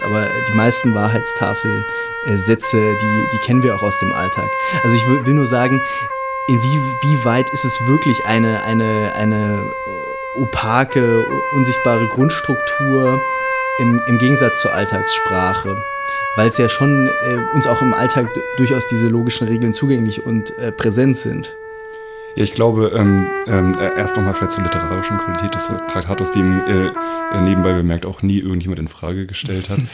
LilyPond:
\new Staff \with { instrumentName = "trumpet" } { \time 4/4 \tempo 4 = 69 c''4 ais'2 c''4 | cis''4 c''4 cis''4 c''4~ | c''1~ | c''8 b'8 c''4 d''4 c''4 |
d''4 a'4 cis''4 d''4 | a'4 b'4 a'2~ | a'2~ a'8 g'8 fis'4 | e'2 fis'4 e'4 | }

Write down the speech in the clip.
Aber die meisten Wahrheitstafelsätze, die, die kennen wir auch aus dem Alltag. Also ich will nur sagen, inwieweit ist es wirklich eine, eine, eine opake, unsichtbare Grundstruktur im, im Gegensatz zur Alltagssprache? Weil es ja schon äh, uns auch im Alltag durchaus diese logischen Regeln zugänglich und äh, präsent sind. Ja, ich glaube, ähm, ähm, erst nochmal vielleicht zur literarischen Qualität des Traktatus, die ihm äh, äh, nebenbei bemerkt auch nie irgendjemand in Frage gestellt hat.